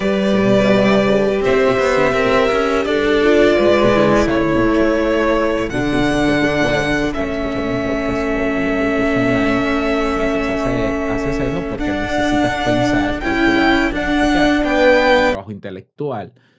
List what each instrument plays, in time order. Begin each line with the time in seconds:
0.00 cello G3, viola G4, violin B4 D5
1.40 cello C4, violin C5 E5
1.78 cello B3
2.12 cello C4, violin A#4
2.51 cello C#4
2.85 cello D4, violin A4 D5
3.23 viola F4
3.56 cello G#3, violin B4
3.93 viola E4
4.26 cello A3, violin A4 C#5
5.69 cello D3, viola D4, violin F#5
7.13 cello A3, viola C#4, violin E5
11.78 cello D4, viola D4, violin F#5
13.20 cello C#4, viola E4, violin G5
13.91 cello D4, viola D4, violin F#5
14.63 cello B3, violin B4 G5